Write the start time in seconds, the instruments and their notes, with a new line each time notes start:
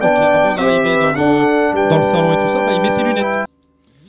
0.00 tuba B3, trombone D4, horn D5, trumpet G5
0.57 tuba C4, trombone G4, horn C5, trumpet E5
0.84 horn B4
1.15 trombone D4, tuba D4, horn A4, trumpet F#5
1.72 tuba G3, horn B4, trumpet G5
3.20 trombone E4